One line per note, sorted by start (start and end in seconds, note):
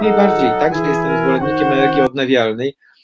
0.00 0.35 G#3
0.00 0.70 D#4
0.00 0.69 A4
0.00 0.71 F#5
0.35 0.69 F#3
0.70 1.39 E3
0.70 1.39 E4
0.70 1.04 G#4
0.70 1.39 G#5
1.04 1.39 A#4
1.39 2.07 D#3
1.39 2.07 F#4
1.39 2.07 C5
1.39 2.07 F#5